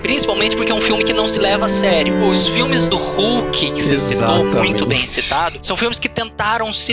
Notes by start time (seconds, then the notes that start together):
0.00 A3 E4 C5
1.50 G3
1.97 F#3 D4
2.44 E3 E4
2.91 D3 D4 F#4
3.92 G3 G4 B4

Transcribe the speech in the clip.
Principalmente porque é um filme que não se leva a sério. Os filmes do Hulk, que você citou, muito bem citado, são filmes que tentaram se